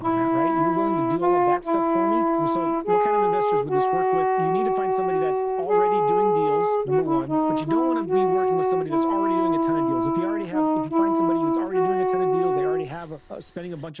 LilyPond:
\new Staff \with { instrumentName = "saxophone" } { \time 4/4 \tempo 4 = 149 e'2. f'4 | e'2. gis'4~ | gis'4 fis'2.~ | fis'2 gis'2~ |
gis'4 fis'8 e'8 dis'4 e'4 | fis'2 e'2~ | e'2 dis'4 e'4~ | e'4 fis'2. | }